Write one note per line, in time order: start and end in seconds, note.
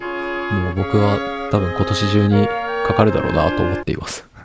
0.00 0.76 C#3
0.00 0.75 F4
0.00 0.75 G#4
0.00 0.76 C#5
0.75 1.53 C#4
0.75 2.31 G#4
0.75 1.52 C#5
0.75 1.53 F5
1.53 2.31 C4
1.53 2.30 D#5
1.53 2.30 G#5
2.30 3.06 A#3
2.30 3.08 A#4
2.30 3.05 C#5
2.30 2.67 F5
2.67 3.05 G5
3.05 3.44 C4
3.05 3.46 D#4
3.05 3.82 C5
3.05 3.83 G#5
3.44 3.83 D4
3.44 3.83 F4